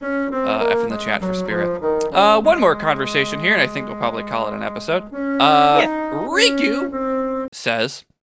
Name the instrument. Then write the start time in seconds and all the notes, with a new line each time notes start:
bassoon
0.01 C#4
0.31 C4
0.58 A#3
0.88 G#3
1.20 F#3
1.49 F3
1.80 D#3
2.10 C#3
2.43 G#3
5.11 C#4
5.71 D#4
6.30 C#4
6.91 C4